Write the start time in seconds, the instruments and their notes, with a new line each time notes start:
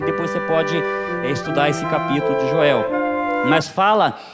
0.00 tuba G3, trombone G4, horn B4, trumpet D5
1.06 tuba F3
1.43 tuba E3, horn E5, trumpet G5
1.83 trombone F4
2.18 tuba A3, trombone E4, horn C5
2.87 tuba D4, trombone F4, trumpet F5
3.26 horn B4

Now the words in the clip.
Depois você pode é, estudar esse capítulo de Joel. Mas fala